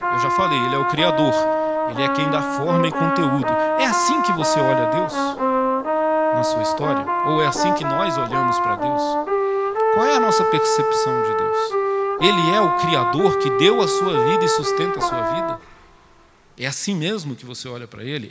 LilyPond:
\new Staff \with { instrumentName = "trombone" } { \time 4/4 \tempo 4 = 123 f'2 dis'2 | cis'4. c'8 cis'4 dis'4 | f'4 dis'4. cis'8 c'4 | dis'2 cis'8 f'4 d'8 |
e'4 f'4 d'4 g'4 | a'1 | g'4 f'2 g'4~ | g'4 a'4 g'8. f'16 e'4 | }